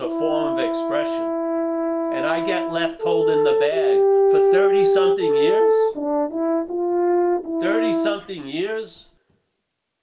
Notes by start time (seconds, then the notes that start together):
0.00 E4
2.99 A4
3.71 G4
5.19 A4
5.95 D4
6.29 E4
6.68 F4
7.43 E4